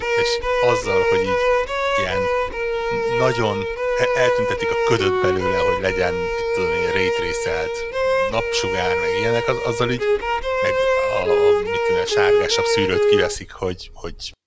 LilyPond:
\new Staff \with { instrumentName = "violin" } { \time 4/4 \tempo 4 = 144 ais'4 b'4 ais'4 b'4 | cis''4 b'4 ais'2~ | ais'4 b'2 ais'4 | fis'4 b'4 ais'2~ |
ais'2. c''4 | ais'1 | gis'8 ais'8 c''2 gis'4 | ais'4 gis'4 ais'4 gis'4 | }